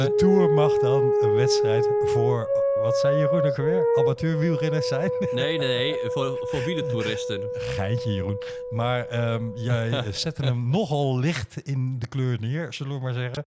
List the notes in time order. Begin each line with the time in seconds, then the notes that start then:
0.00 G#4
2.38 C#5
3.59 A#4
4.16 B4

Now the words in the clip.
de Tour mag dan een wedstrijd voor, wat zei Jeroen ook alweer? Amateurwielrenners zijn? Nee, nee, nee, voor, voor wielentoeristen. Geintje, Jeroen. Maar ehm, jij zette hem nogal licht in de kleur neer, zullen we maar zeggen.